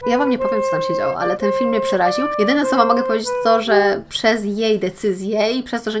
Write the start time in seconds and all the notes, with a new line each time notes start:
0.00 B4
0.37 C5
1.18 D5
1.39 C5
2.02 D5
2.60 C5
3.23 B4
3.63 G4